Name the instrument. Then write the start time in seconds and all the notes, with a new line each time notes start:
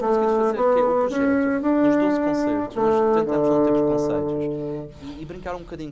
bassoon
0.00 A3
0.55 B3
1.09 C#4
1.61 D4
2.75 A3
3.25 D3